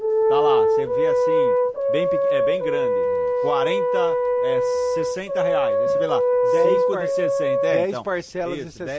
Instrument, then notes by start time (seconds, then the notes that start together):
horn
0.00 A4
0.86 B4
1.74 C#5
2.60 B4
5.26 C#5
6.08 B4
6.97 C#5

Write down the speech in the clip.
Tá lá, você vê assim, bem, é bem grande. É. 40, é, 60 reais. Aí você vê lá, 5 par... de 60. É, 10 então, parcelas isso, de 60.